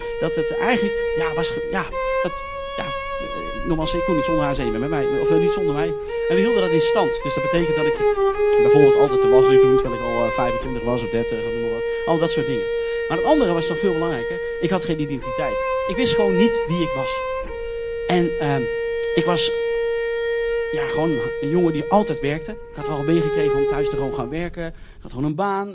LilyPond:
\new Staff \with { instrumentName = "viola" } { \time 4/4 \tempo 4 = 79 ais'2~ ais'8 c''8 cis''4~ | cis''4 c''4 gis'2 | ais'4. c''8 ais'8 gis'16 g'16 gis'4 | g'4 c''4 ais'2~ |
ais'1 | c''4 ais'4 c''4 ais'4~ | ais'1~ | ais'2 gis'2 | }